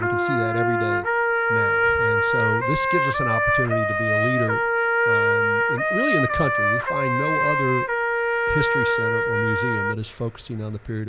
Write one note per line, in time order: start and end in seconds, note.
0.00 1.04 F4
1.04 2.61 A#4
2.61 3.13 C5
3.13 3.66 D5
3.69 4.48 D#5
4.48 5.77 A#4
5.77 6.29 D#5
6.29 6.81 D5
6.86 7.88 C5
7.88 9.98 A#4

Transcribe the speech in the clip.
we can see that every day now, and so this gives us an opportunity to be a leader um, in really in the country. We find no other history center or museum that is focusing on the period